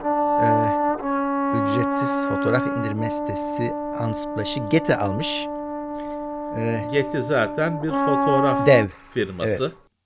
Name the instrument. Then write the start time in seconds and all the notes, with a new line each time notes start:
trombone
0.00 D4
0.99 C#4
2.95 D4
7.89 C#4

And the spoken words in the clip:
Ee, ücretsiz fotoğraf indirme sitesi Unsplash'ı Getty almış. Ee, Getty zaten bir fotoğraf dev firması. Evet.